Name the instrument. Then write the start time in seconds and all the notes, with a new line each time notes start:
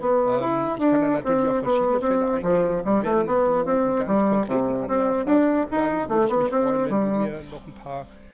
bassoon
0.00 B3
0.40 E4
0.78 D4
1.24 C4
1.63 B3
2.00 C4
2.42 F3
2.84 G3
3.04 A3
3.26 B3
3.65 C4
4.07 G3
4.46 C3
4.87 C4
5.26 D4
5.71 D#4
6.08 A3
6.28 B3
6.51 C4
6.89 G3